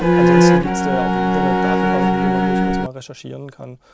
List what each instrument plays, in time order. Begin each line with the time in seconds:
0.00 cello F3, viola F4, violin B4, flute G#5
0.61 cello F#3, viola C#4, violin A#4, flute F#5